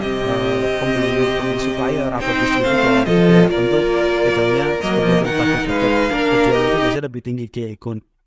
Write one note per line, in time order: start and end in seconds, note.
0.00 2.17 C3
0.00 2.19 C4
0.00 2.19 G4
0.00 2.17 D#5
2.19 2.64 C4
2.19 2.61 D#4
2.19 3.06 C5
2.19 2.63 G5
2.61 3.06 A3
2.61 3.05 C4
2.61 3.05 F5
3.05 3.49 F3
3.05 4.80 F4
3.05 3.50 A4
3.05 3.48 D#5
3.49 4.79 A#3
3.49 5.67 A#4
3.49 4.81 D5
4.81 5.01 F#3
4.81 5.24 A#3
4.81 5.24 D#5
5.01 5.21 F3
5.21 5.64 D#3
5.21 6.10 D#4
5.21 5.67 F#5
5.66 6.10 G#3
5.66 6.11 B4
5.66 6.52 F5
6.10 6.55 A#3
6.10 6.52 D4
6.10 6.76 A#4
6.52 6.96 D#4
6.52 6.96 G4
6.52 6.96 D#5
6.76 6.96 G4